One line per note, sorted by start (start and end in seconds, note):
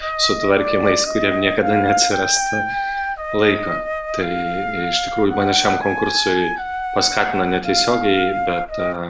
0.00 0.53 D#5
0.54 1.05 D5
1.05 1.58 D#5
1.60 2.11 F5
2.11 3.16 G5
3.16 4.21 D#5
4.21 5.26 F5
5.28 5.80 F#5
5.80 6.56 G#5
6.56 7.62 F#5
7.62 8.67 F5
8.68 8.94 D#5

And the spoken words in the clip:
sutvarkymais, kuriem niekada neatsirastų laiko. Tai iš tikrųjų mane šiam konkursui paskatina netiesiogiai, bet e,